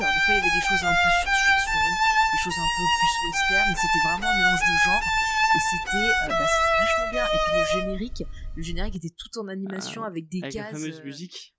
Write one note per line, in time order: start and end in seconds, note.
0.00 0.42 G5
0.42 0.63 G#5
0.63 0.82 G5
0.82 1.24 F5
1.25 1.66 G5
1.66 2.49 A5
2.49 3.33 A#5
3.33 3.75 G5
3.76 4.18 A5
4.22 4.60 F#5
4.60 5.01 G#5
5.01 5.85 A5
5.86 6.28 F#5
6.29 7.12 E5
7.12 7.96 D#5